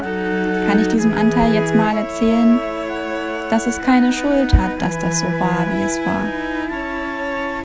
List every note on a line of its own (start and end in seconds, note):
0.00 0.98 F#3
0.00 0.99 D#4
0.00 0.97 A4
0.00 0.95 F#5
0.97 1.90 E3
0.97 3.83 E4
0.97 1.90 G#4
0.97 1.91 G#5
1.90 3.80 A3
1.90 3.80 C#5
1.90 2.87 E5
2.87 4.77 F#5
3.82 4.77 B3
3.82 4.79 D#4
3.82 6.67 B4
4.77 5.72 E3
4.77 7.64 E4
4.77 6.68 G#5
5.72 6.19 E4
6.23 6.69 D#4
6.68 7.64 C#4
6.68 7.64 C#5
6.68 7.63 A5